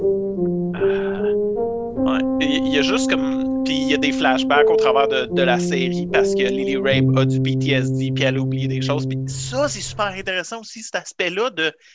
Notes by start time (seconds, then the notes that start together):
0.00 G3
0.36 F3
0.79 G3
1.17 G#3
1.55 A#3
1.96 C4
4.53 A3
5.29 F3
6.10 G3
6.91 C3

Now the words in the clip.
euh, ouais, il y a juste comme, puis il y a des flashbacks au travers de, de la série parce que Lily Rabe a du PTSD puis elle a oublié des choses. Puis ça, c'est super intéressant aussi, cet aspect-là de